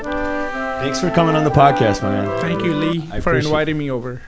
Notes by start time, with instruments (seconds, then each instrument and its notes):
0.00 bassoon B3, clarinet D4, oboe G4, flute D5
0.51 bassoon C4, clarinet C4, flute E5
1.02 bassoon A3, oboe A4
1.26 flute F5
1.47 bassoon B3, clarinet D4, oboe G4, flute G5
1.99 clarinet C4, bassoon C4, flute E5
2.22 bassoon E3, clarinet G4, oboe C5
2.47 bassoon G3, oboe B4, flute D5
2.74 clarinet F4